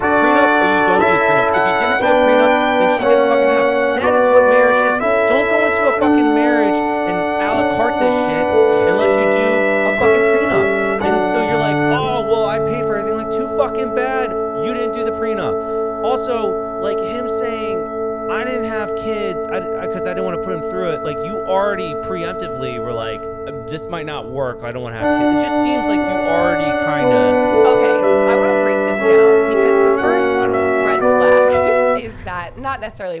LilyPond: <<
  \new Staff \with { instrumentName = "trumpet" } { \time 4/4 \tempo 4 = 60 d''4 e''8 fis''8 g''4 fis''4 | d''4 e''4 fis''2~ | fis''4 e''2 fis''4 | e''1~ |
e''1~ | e''1~ | e''4 fis''2. | e''2 fis''8 e''8 d''8 e''8 | }
  \new Staff \with { instrumentName = "horn" } { \time 4/4 a'2 b'4 cis''4 | b'4 a'2. | b'2 a'2~ | a'1~ |
a'1~ | a'1~ | a'2. b'4~ | b'4 a'8 g'8 fis'2 | }
  \new Staff \with { instrumentName = "trombone" } { \time 4/4 fis'4 e'4 d'4 cis'4 | fis'4 e'4 d'2~ | d'2 cis'4 d'4 | cis'1~ |
cis'1~ | cis'1~ | cis'4 d'2.~ | d'4 cis'2 b4 | }
  \new Staff \with { instrumentName = "tuba" } { \time 4/4 d'4 cis'4 b4 ais4 | b4 cis'4 d'4. cis'8 | b8 a8 g4 a8 g8 fis8 d8 | a1~ |
a1~ | a1~ | a4 d'4 cis'4 b8 a8 | g4 a4 ais4 b4 | }
>>